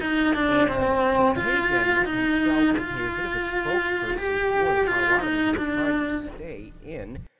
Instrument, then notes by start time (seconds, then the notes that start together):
cello
0.00 D#4
0.34 D4
0.68 C4
1.36 F4
2.05 D#4
2.77 F4
4.17 G4
4.87 F4
5.20 D#4
5.57 D4